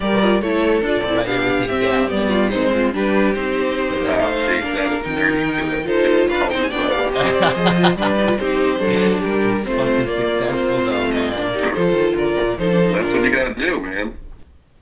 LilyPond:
<<
  \new Staff \with { instrumentName = "violin" } { \time 4/4 \tempo 4 = 143 d''4 cis''4 d''4 f''4 | e''4 d''4 c''4 b'4 | c''2 f''2 | g''2 c''4 f''8 g''16 gis''16 |
g''8 f''8 dis''8 d''8 dis''4 d''4 | c''2 ais'4 c''4 | d''4 c''4 f''8 dis''8 d''4 | c''4 d''4 c''4 ais'4 | }
  \new Staff \with { instrumentName = "violin" } { \time 4/4 ais'4 a'2 g'4~ | g'4. f'8 dis'8 f'8 g'4~ | g'2 c''4 ais'4~ | ais'2 a'4 b'8 c''8 |
d''4 c''2 b'4 | g'4 a'4 g'4 f'4~ | f'2.~ f'8 g'8 | a'4 ais'4 a'4 f'4 | }
  \new Staff \with { instrumentName = "viola" } { \time 4/4 g'8 f'8 e'4 f'8 e'8 d'4 | c'4 b4 c'4 d'4 | dis'2. d'4 | dis'2 f'4. dis'8 |
d'8 g'4. gis'8 f'8 d'8 dis'16 f'16 | dis'4 d'2 c'4 | ais4 c'2 d'8 dis'8 | f'2 dis'16 d'16 dis'8 d'4 | }
  \new Staff \with { instrumentName = "cello" } { \time 4/4 g4 a4 d'8 c'8 b4 | c'4 g4 gis4 g4 | c'4. ais8 a4 ais4 | dis2 dis'4 d'8 c'8 |
b4 c'4 f4 g4 | c'4 fis4 g4 a4 | ais2 a4 ais4 | f8 dis8 d8 ais,8 f4 ais,4 | }
>>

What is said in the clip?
book. He'll write everything down that he did. So that Oh, jeez, that is nerdy to a to a whole new level. He's fucking successful though, man. That's what you gotta do, man.